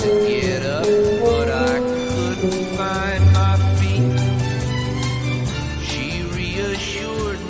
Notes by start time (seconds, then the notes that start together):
0.00 G#3
0.39 F#3
0.80 G#3
1.19 A#3
1.57 B3
2.40 F#3
3.16 F#2
3.95 B2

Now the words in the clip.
to get up, but I couldn't find my feet. She reassured